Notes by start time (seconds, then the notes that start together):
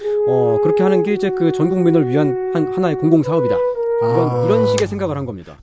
0.00 G#4
1.06 F#4
3.22 B4
3.75 A#4
4.30 B4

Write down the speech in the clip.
어 그렇게 하는 게 이제 그 전 국민을 위한 한 하나의 공공 사업이다. 이런 아. 이런 식의 생각을 한 겁니다.